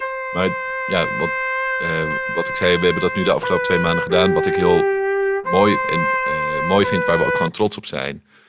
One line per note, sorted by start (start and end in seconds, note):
0.00 3.38 C5
3.41 4.09 B4
4.10 5.45 G4
5.45 6.81 C5
6.82 7.48 B4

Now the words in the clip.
Maar ja, wat, wat ik zei, we hebben dat nu de afgelopen twee maanden gedaan. Wat ik heel mooi, en, mooi vind, waar we ook gewoon trots op zijn